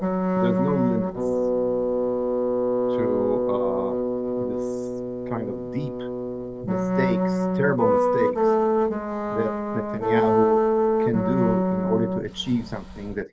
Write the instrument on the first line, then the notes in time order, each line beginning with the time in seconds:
bassoon
0.00 F#3
1.13 B2
6.67 F#3
7.76 B3
8.34 A3
8.89 G#3
9.99 A3
11.12 F#3